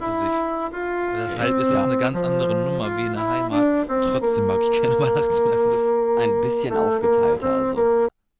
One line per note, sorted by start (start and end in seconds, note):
0.00 0.71 E4
0.72 1.39 F4
1.39 2.10 C4
2.12 2.82 F3
2.82 3.15 F4
3.15 3.50 E4
3.50 3.85 D4
3.88 4.20 C4
4.20 6.67 A#3
6.68 7.01 A3
7.01 7.36 A#3
7.41 7.75 C4
7.75 8.09 A#3